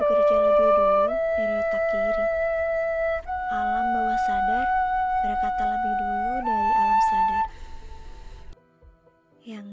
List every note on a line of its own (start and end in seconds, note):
0.00 1.07 D5
1.07 3.21 E5
3.25 6.42 F#5
6.42 7.50 A5